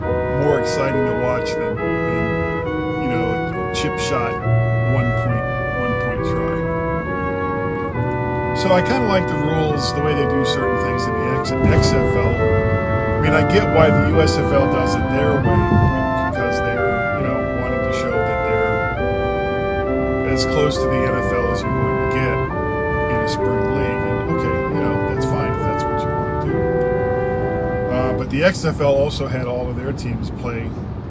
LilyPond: <<
  \new Staff \with { instrumentName = "trumpet" } { \time 4/4 \tempo 4 = 68 b'2 e''4 fis''4 | cis''4 e''4 d''4 cis''4~ | cis''4 b'2 d''4~ | d''4 e''2 f''4 |
g''4. a''4 g''8 f''8 e''8~ | e''8 f''4 g''4 e''4 d''8~ | d''8 c''4 d''4 b'4 c''8 | b'8 a'4. g'2 | }
  \new Staff \with { instrumentName = "horn" } { \time 4/4 fis'4 gis'8 ais'8 b'2 | ais'4 cis''4. b'4. | ais'4 fis'2 b'4~ | b'8 a'8 g'4 cis''4 d''4 |
b'4 c''8 f''8 e''8 d''4. | c''4. d''4. c''4 | b'8 g'4 a'4 g'4.~ | g'4 fis'2 e'8 dis'8 | }
  \new Staff \with { instrumentName = "trombone" } { \time 4/4 dis'2 gis'4 fis'4~ | fis'2. g'8 e'8 | cis'4 d'2 fis'4 | f'4 e'4 a'2 |
g'8 f'8 e'8 f'4 g'4.~ | g'8 a'4 g'2 f'8~ | f'8 e'4 d'2 c'8 | d'8 e'8 d'4 b2 | }
  \new Staff \with { instrumentName = "tuba" } { \time 4/4 b8 ais8 gis4 e4 dis8 e8 | fis4 ais,4 b,4 e4 | fis4 b,2 b8 a8 | g4 c'8 b8 a4 d'4 |
e'8 d'8 c'8 f'8 c'8 b8 g8 c'8 | b8 a4 b4 c'4 g8~ | g8 c4 fis4 g8 b8 e8 | d8 c8 d4 e8 fis8 g4 | }
>>